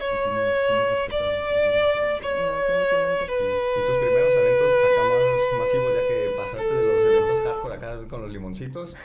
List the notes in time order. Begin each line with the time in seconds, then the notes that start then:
0.00 C#5
1.11 D5
2.22 C#5
3.28 B4
6.57 A4